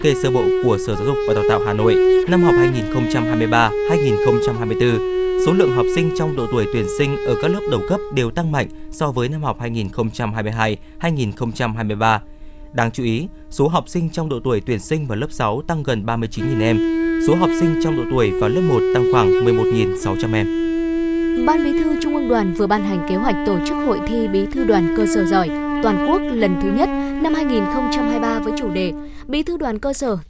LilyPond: \new Staff \with { instrumentName = "viola" } { \time 4/4 \tempo 4 = 66 fis'4 gis'4 fis'8 f'8 dis'4 | gis'4 fis'2 gis'4~ | gis'4 dis'2.~ | dis'1~ |
dis'2 e'2 | fis'2 e'2~ | e'4 d'2 e'4 | d'4 cis'4 d'2 | }